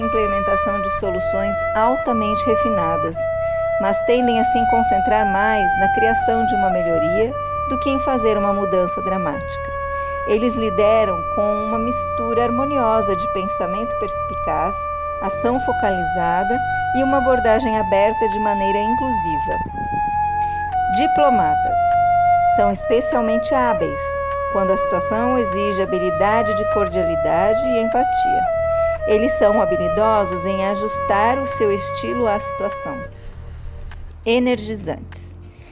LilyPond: \new Staff \with { instrumentName = "flute" } { \time 4/4 \tempo 4 = 58 d''4 e''4 d''4 e''4 | fis''4 g''4 fis''8 e''8 d''4~ | d''4 cis''4 d''2~ | d''2. fis''4~ |
fis''4 a''2 gis''4 | fis''4 f''4 dis''4 cis''4~ | cis''4 dis''4 e''4 fis''8 e''8 | dis''4 cis''2. | }